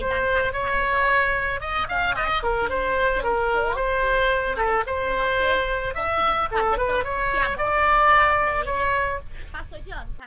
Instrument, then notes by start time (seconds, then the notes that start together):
oboe
0.00 C5
0.53 C#5
1.60 D#5
1.88 F5
2.15 D#5
2.43 A#4
2.69 C5
3.23 A#4
3.75 C5
4.57 A4
4.86 C5
5.94 E5
6.51 A4
6.77 B4
7.04 C#5
7.57 D5
8.65 C#5